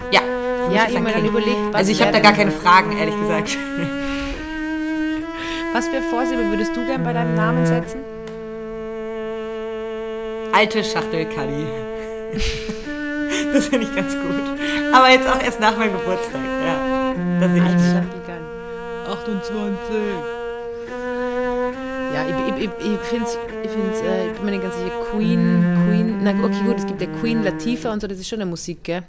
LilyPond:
\new Staff \with { instrumentName = "cello" } { \time 4/4 \tempo 4 = 69 b4 gis4 dis4 gis4 | cis'4 dis'4 e'2 | e4 a2.~ | a2~ a8. d'4 cis'16~ |
cis'8. d'8 c'8 ais4 c'4 f16~ | f8. ais2.~ ais16 | b4 c'4 ais4 a4 | ais4 f4 g4 dis4 | }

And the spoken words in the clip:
Ja. Für ja, ich habe mir dann überlegt, was Also ich habe da gar keine Fragen, ehrlich gesagt. was für Vorsilbe würdest du gern bei deinem Namen setzen? Alte Schachtelkaddi. das finde ich ganz gut. Aber jetzt auch erst nach meinem Geburtstag, ja. Da sehe ich mich. Schachtelkaddi. 28. Ja, ich, ich, ich finde es ich, find's, äh, ich bin mir nicht ganz sicher, Queen, Queen, na okay, gut, es gibt ja Queen Latifah und so, das ist schon eine Musik, gell?